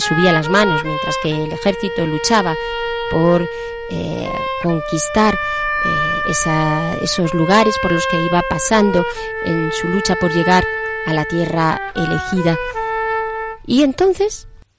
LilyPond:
\new Staff \with { instrumentName = "oboe" } { \time 4/4 \tempo 4 = 141 gis'4 ais'4 c''4 ais'4~ | ais'1~ | ais'2 c''4 d''4~ | d''1~ |
d''4 c''2.~ | c''8 ais'4 a'2~ a'8~ | a'2.~ a'8 g'8 | fis'4 b'4 a'2 | }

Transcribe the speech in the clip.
subía las manos mientras que el ejército luchaba por eh, conquistar eh, esos lugares por los que iba pasando en su lucha por llegar a la tierra elegida. Y entonces,